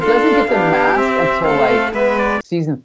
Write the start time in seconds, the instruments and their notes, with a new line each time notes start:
0.00 cello D4, trombone F4, violin A4, trumpet F5
0.47 cello B3, trombone D4, violin G4
0.95 cello C4, trombone C4, trumpet E5
1.43 cello A3, violin A4, trumpet F5
1.92 cello G#3, trombone B3, violin B4, trumpet E5
2.18 trumpet D5